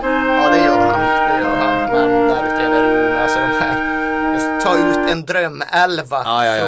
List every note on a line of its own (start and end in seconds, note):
0.00 0.45 C4
0.00 0.47 D#4
0.00 0.71 C5
0.00 0.23 G#5
0.27 0.46 G5
0.45 0.92 D4
0.45 0.94 F4
0.45 0.93 F5
0.71 1.41 A#4
0.93 1.89 D#4
0.93 1.41 D#4
0.93 1.40 G5
1.41 1.88 G#3
1.41 1.88 C5
1.41 2.33 F5
1.88 2.36 A#3
1.88 2.34 D4
1.88 5.15 A#4
2.33 4.20 D#3
2.33 4.69 D#4
2.33 5.15 G5
4.20 4.67 D#4
4.68 5.15 D4
4.68 5.15 F4